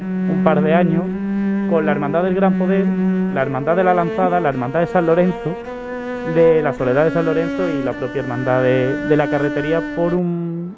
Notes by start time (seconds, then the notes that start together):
0.00 F#3
1.13 G3
2.30 F#3
3.39 A3
4.53 A#3
5.64 B3
6.79 C#4
7.91 D4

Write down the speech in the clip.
un par de años con la Hermandad del Gran Poder, la Hermandad de la Lanzada, la Hermandad de San Lorenzo, de la Soledad de San Lorenzo y la propia Hermandad de la Carretería por un